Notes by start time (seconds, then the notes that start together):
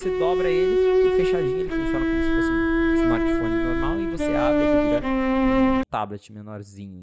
0.02 F#4
1.69 E4
4.18 D4
5.02 C4